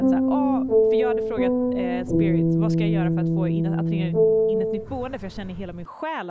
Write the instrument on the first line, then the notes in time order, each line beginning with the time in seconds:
tuba
0.00 C4
0.69 A3
1.36 B3
2.09 E3
4.13 A3